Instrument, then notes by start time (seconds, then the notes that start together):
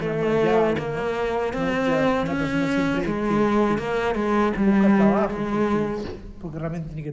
cello
0.00 A3
0.78 A#3
1.53 C4
2.26 C#4
3.05 G#3
3.78 A#3
4.15 G#3
4.56 G3
5.28 G#3